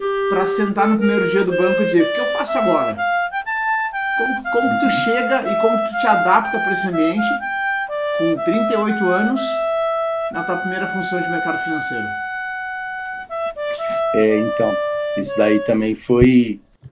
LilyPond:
\new Staff \with { instrumentName = "clarinet" } { \time 4/4 \tempo 4 = 122 g'4. a'8 ais'4 c''4 | d''4 e''4 f''8. g''16 a''4 | g''4 f''2 e''4 | f''4 g''4 e''8 f''8 g''4 |
d''4 e''4 fis''4 e''4~ | e''4 fis''2.~ | fis''2. e''8 d''8 | e''4 d''2 cis''4 | }